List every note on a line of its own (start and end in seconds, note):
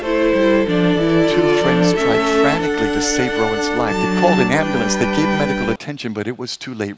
0.00 0.32 A3
0.00 0.67 E4
0.00 4.48 A4
0.00 0.66 C5
0.34 0.66 G3
0.67 0.96 F3
0.67 0.99 D4
0.67 1.95 D5
0.96 1.28 E3
0.96 1.30 E4
1.29 1.61 D3
1.29 1.62 F4
1.61 1.93 F3
1.61 1.95 D4
1.95 2.58 A3
1.95 2.57 C#4
1.95 2.59 E5
2.57 5.76 D4
2.57 3.86 D4
2.57 3.86 F#5
3.86 4.51 F#3
3.86 4.50 A5
4.49 5.76 G3
4.49 5.76 B4
4.49 5.76 G5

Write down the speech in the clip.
The two friends tried frantically to save Rowan's life. They called an ambulance, they gave medical attention, but it was too late.